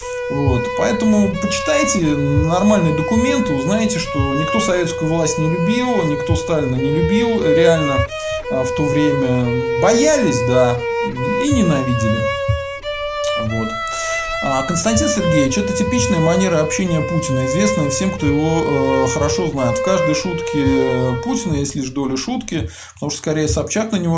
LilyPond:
\new Staff \with { instrumentName = "violin" } { \time 4/4 \tempo 4 = 89 b'2 cis''4 b'4~ | b'2 cis''4 b'4~ | b'2 ais'4 b'8 cis''8 | dis''8 b'4. ais'4 b'4 |
ais'8 b'8 cis''2 d''4 | e''2 d''8 c''8 b'4~ | b'4 c''2 ais'4~ | ais'4 c''4 ais'2 | }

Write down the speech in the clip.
Вот. Поэтому почитайте нормальные документы, узнаете, что никто советскую власть не любил, никто Сталина не любил реально а, в то время. Боялись, да, и ненавидели. Вот. А, Константин Сергеевич– это типичная манера общения Путина, известная всем, кто его э, хорошо знает. В каждой шутке э, Путина есть лишь доля шутки, потому что скорее Собчак на него